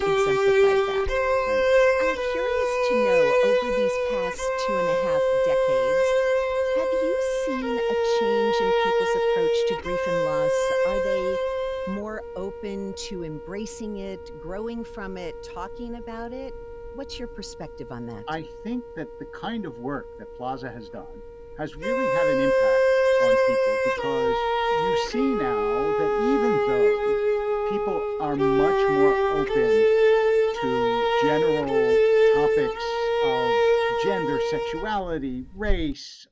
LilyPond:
\new Staff \with { instrumentName = "violin" } { \time 4/4 \tempo 4 = 55 g'4 c''4 b'2 | c''2. ais'4~ | ais'4 c''2 ais'4~ | ais'1~ |
ais'1 | c''2 ais'4 gis'4~ | gis'2 g'4 a'4 | ais'4 a'4 ais'2 | }